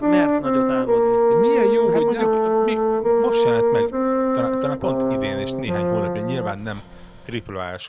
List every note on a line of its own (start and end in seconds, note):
0.00 0.42 D4
0.42 0.85 C4
0.85 2.15 A#3
2.15 3.02 A3
3.02 3.89 A#3
3.91 4.77 C4
4.80 5.66 C3
5.66 6.53 F3